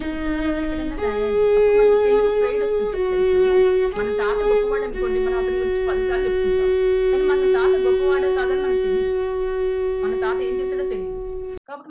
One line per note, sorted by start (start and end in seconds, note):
0.00 0.97 D#4
0.97 2.93 G#4
2.93 3.91 F#4
3.92 4.90 G#4
4.94 11.58 F#4